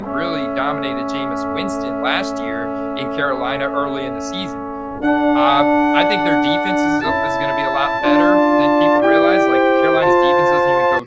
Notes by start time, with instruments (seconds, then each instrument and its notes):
0.00 tuba A3, trombone C#4, horn A4, trumpet E5
5.00 tuba D4, trombone D4, trumpet F#5
7.01 tuba C#4, trombone E4, trumpet A5
8.01 tuba D4, trombone F4, horn D5
9.00 tuba E4, trombone G4, trumpet G5
9.51 horn C5
10.00 trombone F4, tuba F4, trumpet A5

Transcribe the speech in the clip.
really dominated Jameis Winston last year in Carolina early in the season. Uh, I think their defense is, is going to be a lot better than people realize. Like Carolina's defense doesn't even go